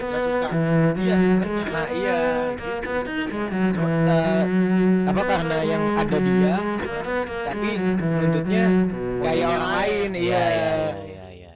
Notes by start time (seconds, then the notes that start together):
0.00 B3
0.51 E3
0.95 F#3
1.43 G#3
1.68 A#3
1.87 B3
2.58 A#3
2.85 B3
3.06 D#4
3.30 G#3
3.51 F#3
3.76 E3
4.23 F#3
5.18 B3
5.40 A#3
5.61 G#3
6.09 F#3
6.55 G#3
6.85 A#3
7.04 B3
7.27 A#3
7.53 G#3
7.75 F#3
8.00 E3
8.44 F#3
8.91 B2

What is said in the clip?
Nggak suka dia sebenarnya. Nah iya. Kayak gitu sebenarnya kan? Sem- eh, apa karena yang ada dia Heeh. Tapi nuntutnya Maunya kayak orang lain Iya, iya iya, iya, iya.